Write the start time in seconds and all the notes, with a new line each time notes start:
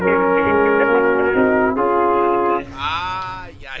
0.00 F#3 C#4 A#4
0.44 G#3 G#4
0.87 A#3 F#4
1.32 C4 D#4
1.75 C#4 F4 G#4